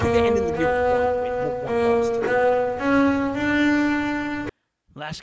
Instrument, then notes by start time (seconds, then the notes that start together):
double bass
0.00 A#3
0.55 B3
1.67 A#3
2.26 B3
2.78 C#4
3.34 D4